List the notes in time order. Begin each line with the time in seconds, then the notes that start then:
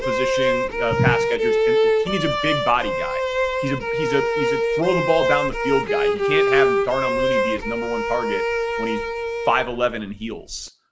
0.00 C5
0.71 A#4
1.38 A4
2.05 D5
2.80 C5
3.80 A#4
4.82 C5
5.51 A#4
5.87 G#4
6.18 G4
6.89 C5
7.61 A#4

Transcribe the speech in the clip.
position uh, pass catchers, and he needs a big body guy. He's a he's a he's a throw the ball down the field guy. He can't have Darnell Mooney be his number one target when he's five eleven and heels.